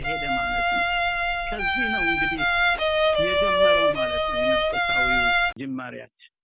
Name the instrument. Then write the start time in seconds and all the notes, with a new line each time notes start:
violin
0.03 F5
1.58 G5
2.37 F5
2.78 D#5
3.14 D5
3.94 D#5
4.73 F5